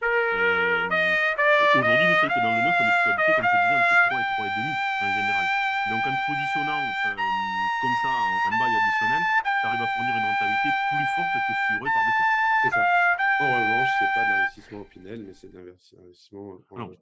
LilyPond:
\new Staff \with { instrumentName = "trumpet" } { \time 4/4 \tempo 4 = 132 ais'2 dis''4 d''4 | dis''4 f''2 dis''8 f''8~ | f''4 g''2.~ | g''2.~ g''8. ais''16~ |
ais''2~ ais''8. a''4~ a''16~ | a''8. g''2.~ g''16~ | g''2 a''2 | f''4 g''2. | }